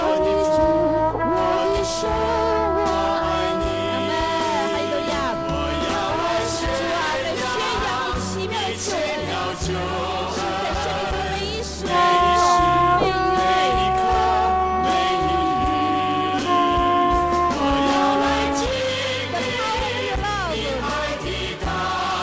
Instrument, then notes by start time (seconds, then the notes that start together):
trombone
0.00 D#4
1.16 E4
6.81 F#4
11.88 F4
13.03 F#4
16.43 F4
17.56 C#4